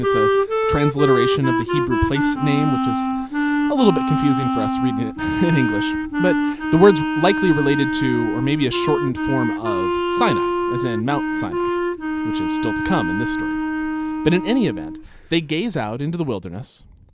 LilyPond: \new Staff \with { instrumentName = "clarinet" } { \time 4/4 \tempo 4 = 128 g'4 a'4 g'4 e'8 f'8 | e'8 d'8 c'2 d'4 | c'2. dis'4~ | dis'4 d'4 dis'2~ |
dis'2~ dis'8 f'4 dis'8~ | dis'8 f'2. dis'8~ | dis'8 f'4 dis'2~ dis'8~ | dis'1 | }